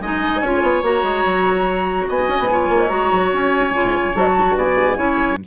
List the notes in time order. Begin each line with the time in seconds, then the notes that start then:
0.00 G#3 D#4 D#5 G#5
0.41 C#4 F4 C#5
0.62 B3
0.82 A#3 F#4 A#5
1.03 G#3
1.25 F#3
2.08 B3 D#5 G#5
2.28 C#4
2.38 B3
2.50 F4 C#5
2.68 A#3
2.88 G#3 F#4 A#5
3.12 F#3
3.32 C#4 G#5
3.73 C#3 F4
4.13 F#3 F#4 A5
4.56 B3 D5 G#5
4.95 C#4 E4 C#5